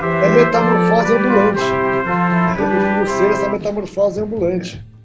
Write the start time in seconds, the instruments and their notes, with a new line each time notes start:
0.00 cello E3, trombone G4, trumpet C5 E5
0.53 cello F3, trombone A4, trumpet D5
0.74 trumpet A4
1.03 cello G3, trombone G4, trumpet B4
1.28 trombone F4
1.53 cello C3, trumpet G4 C5
1.59 trombone E4
2.04 cello F3, trombone F4, trumpet A4
2.32 trombone E4
2.54 cello G3, trombone D4, trumpet G4 B4
3.06 cello C3, trombone E4, trumpet C5